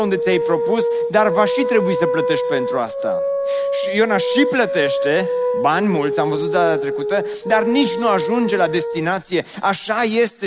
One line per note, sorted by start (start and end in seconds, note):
0.00 1.13 A#4
1.13 2.84 B4
2.85 3.99 C#5
4.00 4.57 B4
4.58 5.13 C#5
5.13 5.70 B4
5.71 7.42 G#4
7.42 9.13 A#4